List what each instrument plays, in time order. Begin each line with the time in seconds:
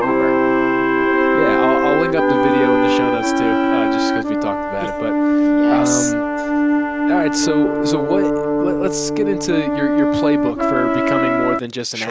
0.00 bassoon C3, clarinet E4, horn G4, trumpet C5
1.10 bassoon C4
2.15 bassoon B3, clarinet D4, trumpet G5
3.18 bassoon C#4, clarinet E4, horn A4
4.22 bassoon D4, clarinet D4, trumpet F#5
7.40 bassoon D3
9.48 bassoon D4
10.54 bassoon C#4, clarinet E4, trumpet E5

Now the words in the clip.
over. Yeah, I'll, I'll link up the video in the show notes too, uh, just because we talked about it. But yes. Um, all right, so so what? Let, us get into your your playbook for becoming more than just an sure.